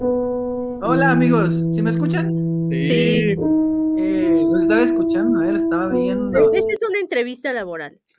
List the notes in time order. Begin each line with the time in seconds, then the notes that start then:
0.00 B3
0.84 E3
3.41 D#4
4.21 E4
5.90 B3
6.35 A3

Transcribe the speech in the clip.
Hola amigos, ¿sí me escuchan? Sí. Sí. Eh, los estaba escuchando, eh, los estaba viendo. Esta es una entrevista laboral.